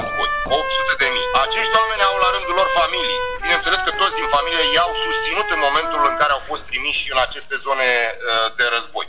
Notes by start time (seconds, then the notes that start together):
0.00 D5
0.48 C5
1.00 B4
1.44 A4
1.96 B4
2.41 C5
2.91 B4
3.40 G4
3.62 F#4
3.89 G#4
4.10 A4
4.38 B4
4.85 A4
5.35 G#4
5.80 E4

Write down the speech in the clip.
război. 800 de mii. Acești oameni au la rândul lor familii, bineînțeles că toți din familie i-au susținut în momentul în care au fost trimiși în aceste zone uh, de război.